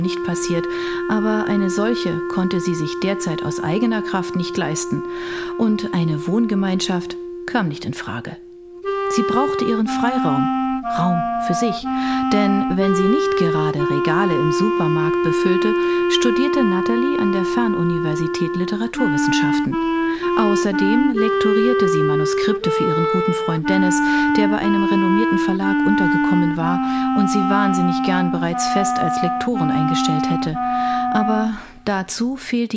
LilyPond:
\new Staff \with { instrumentName = "clarinet" } { \time 4/4 \tempo 4 = 61 f'1~ | f'1~ | f'4 g'4 c'4 ais4 | c'4 g'4 f'2~ |
f'2.~ f'16 d'8. | e'8 f'8 d'8 g'4. a'4 | d'4 e'4 d'4 c'4~ | c'4 b4 c'4 b4 | }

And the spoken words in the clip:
nicht passiert, aber eine solche konnte sie sich derzeit aus eigener Kraft nicht leisten, und eine Wohngemeinschaft kam nicht in Frage. Sie brauchte ihren Freiraum, Raum für sich. Denn wenn sie nicht gerade Regale im Supermarkt befüllte, studierte Natalie an der Fernuniversität Literaturwissenschaften. Außerdem lektorierte sie Manuskripte für ihren guten Freund Dennis, der bei einem renommierten Verlag untergekommen war und sie wahnsinnig gern bereits fest als Lektorin eingestellt hätte. Aber dazu fehlte